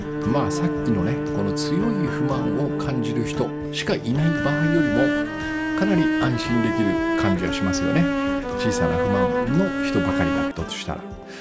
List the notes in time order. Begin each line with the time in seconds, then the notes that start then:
0.00 D3
4.20 D4
5.25 D#4
6.31 E4
7.37 C#4
8.42 B3
9.47 C#4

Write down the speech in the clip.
まあさっきのねこの強い不満を感じる人しかいない場合よりもかなり安心できる感じはしますよね。小さな不満の人ばかりだったとしたら。